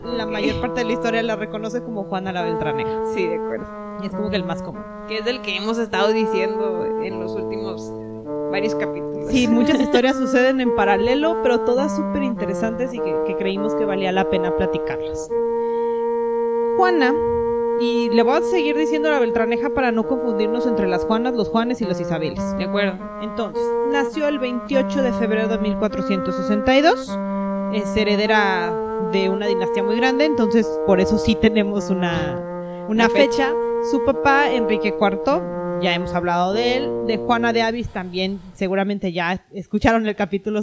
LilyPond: \new Staff \with { instrumentName = "bassoon" } { \time 4/4 \tempo 4 = 51 e2 a4 gis8 fis8 | gis4 a4 a,4 d4 | d'8 c'8 ais8 a8 g8 f8 dis8 d8 | dis4 ais2.~ |
ais4 dis4. f8 g8 gis8 | ais8 gis8 g4 c'4 g4 | a4 ais4 dis4 f4 | ais4 dis4 f4 ais,4 | }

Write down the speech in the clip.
La mayor parte de la historia la reconoce como Juana la Beltraneja. Sí, de acuerdo. Es como que el más común. Que es del que hemos estado diciendo en los últimos varios capítulos. Sí, muchas historias suceden en paralelo, pero todas súper interesantes y que, que creímos que valía la pena platicarlas. Juana, y le voy a seguir diciendo la Beltraneja para no confundirnos entre las Juanas, los Juanes y los Isabeles. De acuerdo. Entonces, nació el 28 de febrero de 1462, es heredera de una dinastía muy grande, entonces por eso sí tenemos una, una Una fecha. fecha. Su papá, Enrique IV, ya hemos hablado de él, de Juana de Avis también, seguramente ya escucharon el capítulo